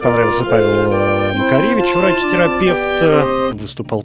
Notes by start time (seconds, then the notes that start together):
0.00 A#3 F4 A#4 D5
0.43 A3 C5 F5
0.89 A#3 D5 G5
1.32 C4 E4 C5
1.76 F4 A5
2.00 E4
2.20 D4 D5
2.45 C4
2.65 B3 G4 G5
3.09 C4 C5 D#5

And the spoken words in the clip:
понравился Павел э, Макаревич, врач-терапевт, э, выступал